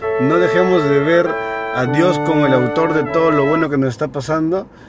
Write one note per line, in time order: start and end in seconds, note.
0.00 1.83 A3
0.00 1.25 A4
0.00 1.84 C#5
0.00 1.23 E5
1.24 1.86 E4
1.24 1.83 G5
1.83 2.45 D3
1.83 3.07 D4
1.83 3.65 A4
1.83 3.05 F#5
2.45 3.06 D4
3.05 3.65 C#4
3.05 3.65 E4
3.05 3.65 E5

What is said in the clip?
No dejemos de ver a Dios como el autor de todo lo bueno que nos está pasando